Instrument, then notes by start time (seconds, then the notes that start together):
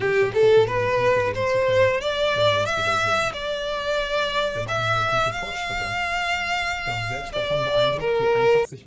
violin
0.00 G4
0.34 A4
0.67 B4
1.34 C5
2.01 D5
2.65 E5
3.33 D5
4.68 E5
5.32 F5
7.32 D5
8.00 A#4